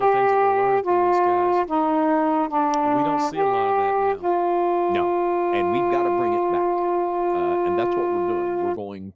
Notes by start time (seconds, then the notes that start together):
0.00 G4
0.82 F4
1.66 D#4
2.48 D4
3.33 G4
4.18 F4